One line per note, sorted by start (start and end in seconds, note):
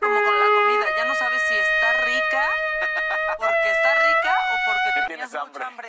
0.02 0.84 G#4
0.84 3.38 D#5
3.41 4.23 E5
4.23 5.07 F#5